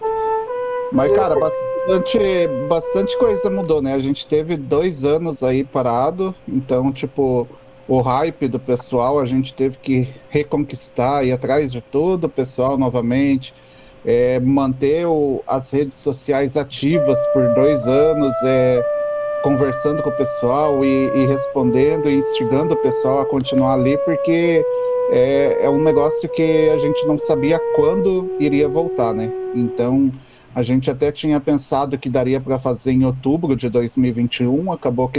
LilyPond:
\new Staff \with { instrumentName = "horn" } { \time 4/4 \tempo 4 = 64 a'8 b'8 c''2 b'4 | c''1~ | c''1~ | c''1~ |
c''2 d''4 e''4 | d''2 cis''4 a'4~ | a'4 cis''4 b'4 ais'4 | b'4 ais'4 fis'2 | }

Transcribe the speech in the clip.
Mas, cara, bastante, bastante coisa mudou, né? A gente teve dois anos aí parado, então, tipo, o hype do pessoal, a gente teve que reconquistar, ir atrás de todo o pessoal novamente, é, manter o, as redes sociais ativas por dois anos, é, conversando com o pessoal e, e, respondendo e instigando o pessoal a continuar ali, porque é, é um negócio que a gente não sabia quando iria voltar, né? Então, a gente até tinha pensado que daria para fazer em outubro de 2021, acabou que